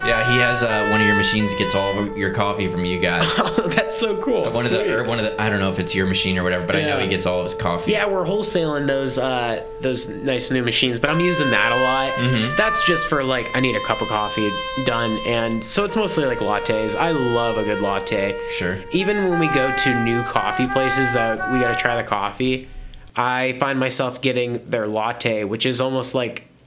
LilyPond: \new Staff \with { instrumentName = "oboe" } { \time 4/4 \tempo 4 = 87 fis'4 a'4 b'4 a'4~ | a'1~ | a'1~ | a'1 |
c''2 d''4 c''4~ | c''2. ais'4~ | ais'2.~ ais'8 gis'8 | g'4. fis'8 g'4 fis'4 | }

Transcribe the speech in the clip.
Yeah, he has uh, one of your machines gets all of your coffee from you guys. That's so cool. one of the or one of the I don't know if it's your machine or whatever, but I know he gets all of his coffee. Yeah, we're wholesaling those uh, those nice new machines, but I'm using that a lot. Mm-hmm. That's just for like I need a cup of coffee done, and so it's mostly like lattes. I love a good latte. Sure. Even when we go to new coffee places that we got to try the coffee, I find myself getting their latte, which is almost like